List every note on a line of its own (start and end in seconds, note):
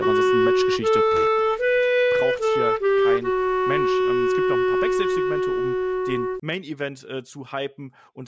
0.00 0.80 F#4
0.81 1.59 A4
1.59 2.39 B4
2.39 2.79 A4
2.80 3.20 G4
3.21 6.40 F#4